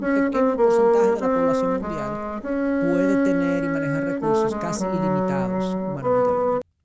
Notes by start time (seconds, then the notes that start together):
0.00 C#4
0.33 C4
0.56 A#3
1.20 C4
1.81 G#3
2.42 C#4
4.21 A3
4.49 G#3
4.78 F#3
6.01 B3